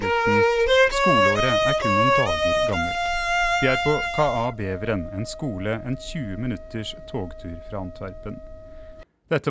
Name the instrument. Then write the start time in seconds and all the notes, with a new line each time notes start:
violin
0.01 A#4
0.66 C5
0.91 C#5
1.35 D#5
1.81 C#5
2.25 D#5
2.73 F5
4.53 D#5